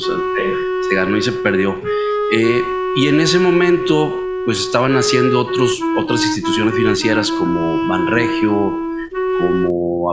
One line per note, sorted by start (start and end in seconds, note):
0.00 1.82 F#4
1.82 2.40 G#4
2.40 4.82 F#4
4.87 5.44 G#4
5.44 5.74 F#4
5.77 6.04 E4
6.04 6.35 D#4
6.41 6.67 E4
6.67 6.98 F#4
6.98 7.25 D#4
7.25 9.07 E4
9.11 9.70 F#4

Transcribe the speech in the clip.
sea, se ganó y se perdió. y en ese momento pues estaban haciendo otros, otras instituciones financieras como Banregio, como